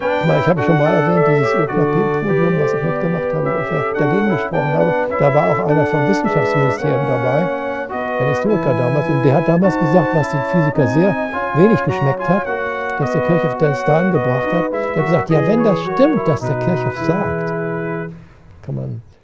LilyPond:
<<
  \new Staff \with { instrumentName = "trumpet" } { \time 4/4 \tempo 4 = 106 g''4 fis''4 e''4 d''4~ | d''2 e''4 fis''4 | g''8 fis''8 e''4 fis''4 e''4 | fis''2 dis''4 gis''4~ |
gis''4 a''2 gis''4~ | gis''4 ais''8 gis''8 fis''4 dis''4 | fis''4 dis''4 e''4 dis''8 cis''8~ | cis''4 b'2. | }
  \new Staff \with { instrumentName = "horn" } { \time 4/4 b'4 a'8 d''4 cis''8 a'4 | b'8 c''8 d''8 b'4 a'4. | b'4. a'4. b'4 | cis''2 b'2~ |
b'4 c''4 cis''4 dis''4 | cis''2. b'4 | cis''4 b'4. ais'8 b'4 | ais'4 fis'4 gis'2 | }
  \new Staff \with { instrumentName = "trombone" } { \time 4/4 d'8 e'8 fis'8 a'4 g'8 fis'4 | g'2. fis'8 e'8 | d'4 e'4 d'2 | cis'2 fis'4 e'4~ |
e'4 fis'4 e'4 dis'4 | f'4 fis'8 f'8 fis'2~ | fis'2 e'8 fis'8 gis'4 | fis'8 e'8 dis'4 e'2 | }
  \new Staff \with { instrumentName = "tuba" } { \time 4/4 b8 cis'8 d'4 a4 d4 | g8 a8 b4 cis'4 d'8 cis'8 | b4 cis'4 d'4 gis4 | ais2 b4 e4 |
e'4 dis'4 cis'4 c'4 | cis'4 fis4 ais4 b4~ | b8 ais8 b8 dis'8 gis8 fis8 e4 | fis4 b,4 e2 | }
>>